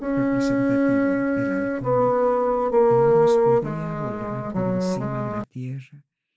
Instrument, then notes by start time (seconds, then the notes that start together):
bassoon
0.00 C#4
1.83 B3
2.71 A#3
3.63 G#3
4.53 F#3
4.98 G#3